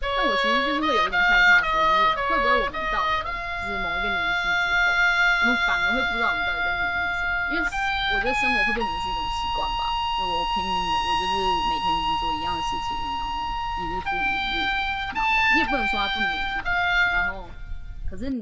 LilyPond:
\new Staff \with { instrumentName = "oboe" } { \time 4/4 \tempo 4 = 111 cis''4. dis''8 f''4 dis''4 | cis''4 dis''4 f''2~ | f''1~ | f''2~ f''16 g''4 gis''8.~ |
gis''16 ais''2.~ ais''8.~ | ais''1~ | ais''2 g''2 | a''4 g''4.~ g''16 f''4~ f''16 | }